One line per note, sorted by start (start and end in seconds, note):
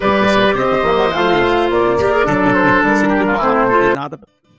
0.00 0.56 G3
0.00 1.13 G4
0.00 0.54 B4
0.00 0.57 D5
0.54 0.83 C4
0.54 1.96 C5
0.54 1.13 D#5
0.83 1.11 A#3
1.13 1.70 A3
1.13 1.99 F4
1.13 1.70 F5
1.70 2.26 A#3
1.70 2.54 D5
1.99 2.12 G4
1.99 2.25 A#4
2.12 2.24 G#4
2.24 2.82 F#3
2.24 3.37 D4
2.24 3.08 A4
2.54 2.82 C5
2.82 3.39 G3
2.82 3.42 A#4
3.08 3.23 G4
3.26 3.37 F4
3.37 3.95 A3
3.37 3.69 C4
3.37 3.65 E4
3.37 3.95 C5
3.68 3.95 F4
3.68 3.95 A4